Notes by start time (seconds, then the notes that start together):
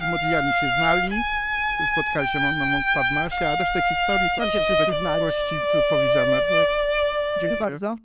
0.00 F5
1.10 G#5
2.17 G5
3.30 F5
4.39 D#5
4.90 D5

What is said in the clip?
i Modigliani się znali. Spotkali się na Montparnasse, a resztę historii to Tam się wszyscy być w znali. przyszłości powiedziane. Dziękuję bardzo.